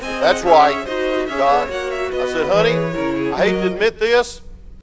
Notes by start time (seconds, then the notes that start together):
0.00 C4 G#4 D#5 G#5
0.21 F#5
0.44 C#4 C#5 E5
0.85 D#4 F#4 C5 D#5
1.26 C#4 G#4 C#5 E5
1.46 B3
1.68 A#3 F#4 F#5
1.90 E5
2.10 B3 B4 D#5
2.52 E3 G#4 C#5
2.93 C#3 E4 A#4
3.16 G#4
3.35 F#3 F#4 A#4 D#5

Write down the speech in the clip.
She said, That's right. Praise God. I said, Honey, I hate to admit this,